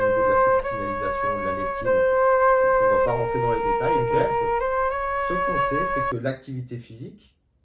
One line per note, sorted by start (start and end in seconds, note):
0.00 0.61 C5
0.63 1.85 C#5
1.85 3.07 C5
3.07 4.59 A#4
4.59 4.90 C5
4.90 6.12 C#5